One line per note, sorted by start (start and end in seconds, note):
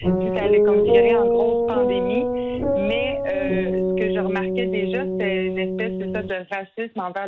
0.04 0.43 F#3
0.43 0.86 G#3
0.87 1.73 A#3
1.73 2.60 B3
2.61 3.48 C#4
3.48 6.30 F#3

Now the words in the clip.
si ça allait comme virer en grosse pandémie. Mais euh, ce que je remarquais déjà, c'est une espèce, c'est ça, de racisme envers